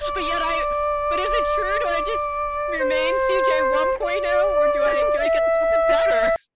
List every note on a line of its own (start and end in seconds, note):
0.00 2.78 D5
2.78 3.97 C5
4.00 5.17 D5
5.17 6.36 E5